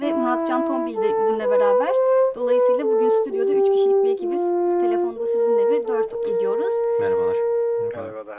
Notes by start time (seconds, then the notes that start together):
0.01 E4
0.94 A4
1.41 B4
1.85 C5
2.37 B4
2.81 A4
3.29 G4
4.18 F4
5.15 A#4
5.85 A4
6.11 A#4